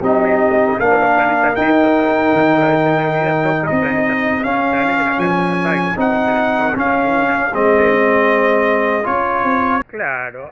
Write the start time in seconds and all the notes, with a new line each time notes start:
0.00 C4 D#4 G4 D#5
0.79 A#3 D4 A#4 F5
1.55 D#4 G5
2.32 D#3
3.66 C4 G#4 D#5
4.43 C#4 F5
5.17 F3 G#5
5.95 C4 D#4 F#5
6.75 C#4 F5
7.53 G#3 C4 D#5
9.03 C#4 F4 C#5
9.43 C4